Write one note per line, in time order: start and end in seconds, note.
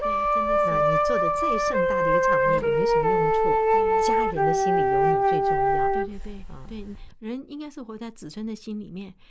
0.00 1.73 D5
1.73 2.60 C5
2.61 3.03 A#4
3.03 4.33 A4
4.35 6.09 G4